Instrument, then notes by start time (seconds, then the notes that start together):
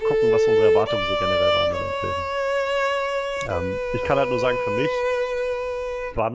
violin
0.00 A4
0.86 D5
1.72 C#5
3.49 B4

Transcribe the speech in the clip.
gucken, was unsere Erwartungen so generell waren an den Filmen. Ähm, ich kann halt nur sagen, für mich waren